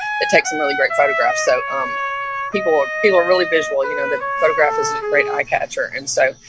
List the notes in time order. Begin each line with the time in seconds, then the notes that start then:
0.00 G#5
0.44 F#5
0.89 E5
1.28 D#5
1.46 C#5
2.52 D#5
3.82 B4
4.19 C#5
4.61 A4
5.02 G#4